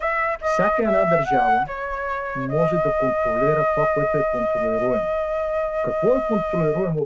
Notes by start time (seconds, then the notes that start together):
0.00 E5
0.41 D#5
0.84 E5
1.24 F#5
1.66 C#5
2.48 D#5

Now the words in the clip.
всяка една държава може да контролира това, което е контролируемо. Какво е контролируемо